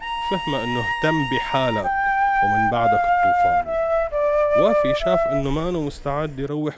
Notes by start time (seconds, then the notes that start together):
0.00 A#5
1.82 G5
2.72 F5
3.64 E5
4.11 D5
4.99 E5